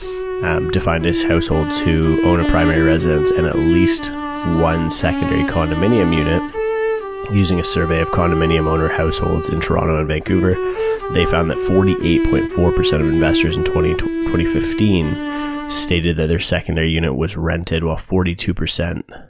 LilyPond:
\new Staff \with { instrumentName = "viola" } { \time 4/4 \tempo 4 = 120 fis'2 e'4 d'4 | e'8. d'8. e'8 fis'4 e'4 | d'2 cis'4 d'4~ | d'4 a'4 g'2~ |
g'1~ | g'8 e'8 fis'8 a'8 g'4 fis'4 | e'4 fis'4 e'4 fis'4 | e'2 d'2 | }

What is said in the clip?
um, defined as households who own a primary residence and at least one secondary condominium unit using a survey of condominium owner households in Toronto and Vancouver, they found that 48.4% of investors in 20, 2015 stated that their secondary unit was rented, while 42%